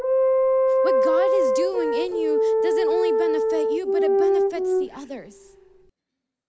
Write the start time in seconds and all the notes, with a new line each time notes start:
0.00 C5
1.73 A#4
2.11 A4
3.83 G4
4.53 F#4